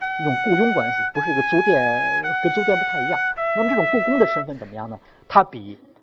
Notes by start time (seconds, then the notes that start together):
0.00 F#5
1.14 G#5
2.23 F#5
3.36 E5